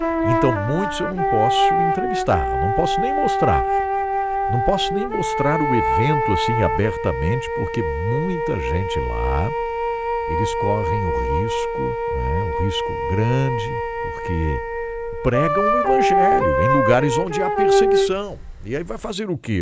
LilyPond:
\new Staff \with { instrumentName = "flute" } { \time 4/4 \tempo 4 = 106 e'4 d'4 g'4. fis'8 | g'1~ | g'4 a'2. | ais'1~ |
ais'1~ | ais'1~ | ais'2. d''4 | g'4 c''4 ais'8 gis'8 g'4 | }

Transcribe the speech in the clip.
Então, muitos eu não posso entrevistar, não posso nem mostrar. Não posso nem mostrar o evento assim abertamente, porque muita gente lá, eles correm o risco, né, o risco grande, porque pregam o evangelho em lugares onde há perseguição. E aí vai fazer o quê?